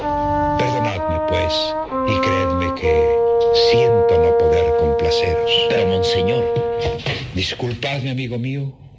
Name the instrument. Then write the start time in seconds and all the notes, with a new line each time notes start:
trombone
0.00 D4
0.94 D#4
1.90 C4
2.80 A#3